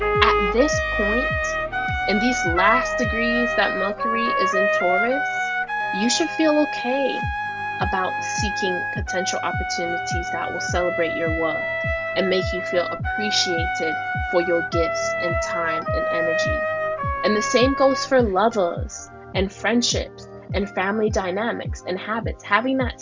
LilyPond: \new Staff \with { instrumentName = "trumpet" } { \time 4/4 \tempo 4 = 106 gis'4 dis''2 fis''4~ | fis''8 e''8 dis''2 cis''4 | dis''8 f''8 fis''4 gis''2~ | gis''1 |
fis''2. e''4~ | e''2. fis''4~ | fis''2 e''2 | dis''2 cis''2 | }